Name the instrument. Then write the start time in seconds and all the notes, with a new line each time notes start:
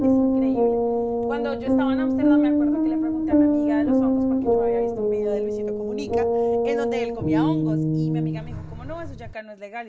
tuba
0.00 C4
0.54 A#3
1.66 C4
2.20 D4
2.72 D#4
3.29 D4
3.86 C4
4.44 A#3
4.95 G#3
6.09 A#3
7.21 D#3